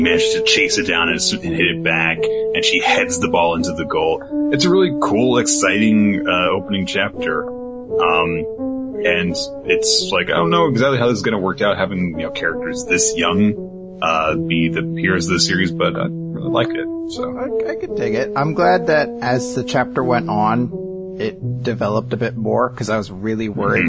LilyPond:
\new Staff \with { instrumentName = "tuba" } { \time 4/4 \tempo 4 = 84 a4 gis8 fis8 e4 a4 | b4 cis'4 d'2~ | d'4 cis'4 b4 a4 | c'8 gis8 cis'8 a8 fis8 gis8 cis4~ |
cis4 cis'8 b8 a8 gis8 fis4 | e2. e'4 | b8 a8 gis4 ais4 b4 | e4 fis4 b,2 | }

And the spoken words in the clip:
manages to chase it down and, and hit it back and she heads the ball into the goal. It's a really cool, exciting, uh, opening chapter. Um, and it's like, I don't know exactly how this is going to work out having, you know, characters this young, uh, be the heroes of the series, but I really liked it. So I, I could dig it. I'm glad that as the chapter went on, developed a bit more because I was really worried mm-hmm.